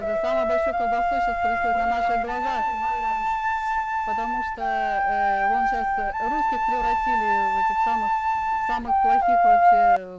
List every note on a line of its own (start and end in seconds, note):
0.00 0.71 E5
0.71 2.25 F5
2.26 4.57 A5
4.59 6.12 G5
6.12 8.81 A5
8.86 9.21 G5
9.21 9.96 F5